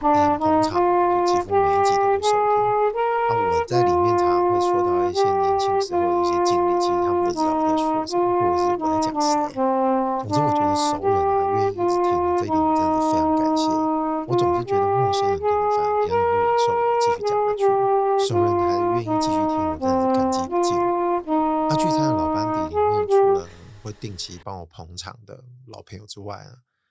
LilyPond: \new Staff \with { instrumentName = "saxophone" } { \time 4/4 \tempo 4 = 82 d'8 dis'8 f'4 g'4 gis'4 | ais'4 f'2 g'4 | f'2 dis'4 f'4 | dis'8 d'8 c'4 d'4 g'4 |
f'4 dis'2~ dis'8 f'8 | g'4 gis'4 ais'4. gis'8 | g'4 f'4 dis'4 c'4 | f'4 dis'2 gis'8 g'8 | }